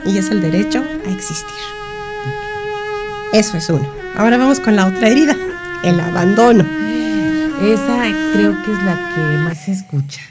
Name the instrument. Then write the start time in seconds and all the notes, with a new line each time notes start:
cello
0.00 D#4
1.00 G#4
3.99 F#4
5.50 F4
6.51 D#4
7.50 C#4
8.01 D#4
8.50 F4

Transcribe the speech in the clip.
y es el derecho a existir. Eso es uno. Ahora vamos con la otra herida, el abandono. Esa creo que es la que más se escucha.